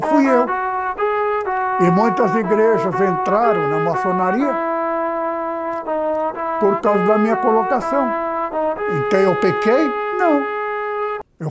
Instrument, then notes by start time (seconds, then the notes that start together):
trombone
0.02 D#4
0.24 E4
0.47 F#4
0.98 G#4
1.45 F#4
2.43 E4
2.92 F#4
3.42 G#4
3.93 F#4
4.40 E4
5.85 D#4
6.35 E4
6.84 G#4
7.30 F#4
7.80 E4
8.52 D#4
8.76 G#4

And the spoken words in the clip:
fui eu. E muitas igrejas entraram na maçonaria por causa da minha colocação. Então eu pequei? Não. Eu